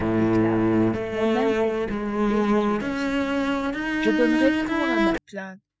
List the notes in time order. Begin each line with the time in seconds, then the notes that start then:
0.00 A2
0.94 A3
1.90 G#3
2.80 C#4
3.73 D#4
4.67 E4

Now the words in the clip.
déclare, Mon âme est dégoûtée de la vie. Je donnerai cours à ma plainte.